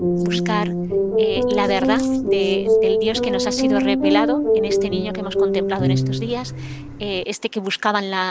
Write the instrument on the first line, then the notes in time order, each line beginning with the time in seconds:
tuba
0.00 F3
0.90 G3
1.11 A3
1.35 B3
1.79 C4
2.25 G3
2.64 A3
3.15 B3
3.57 C4
4.00 D4
4.44 A3
4.67 G3
4.90 F#3
5.33 G3
5.78 C3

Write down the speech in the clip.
buscar eh, la verdad del Dios que nos ha sido revelado en este niño que hemos contemplado en estos días, eh, este que buscaban